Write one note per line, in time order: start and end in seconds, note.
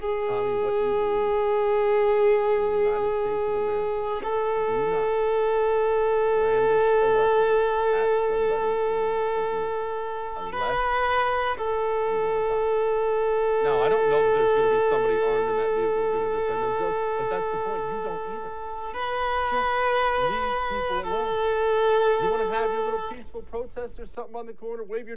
0.00 4.21 G#4
4.23 10.52 A4
10.52 11.57 B4
11.57 18.93 A4
18.93 21.03 B4
21.03 23.13 A4